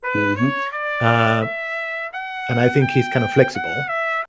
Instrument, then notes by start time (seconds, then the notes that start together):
trumpet
0.02 B4
0.36 C#5
0.71 D5
1.40 E5
2.12 F#5
2.81 G5
3.54 F#5
3.88 E5